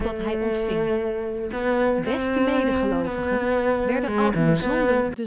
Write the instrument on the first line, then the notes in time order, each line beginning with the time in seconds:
cello
0.00 A3
1.52 B3
2.05 C4
3.05 B3
4.07 G#3
4.34 E3
4.61 B3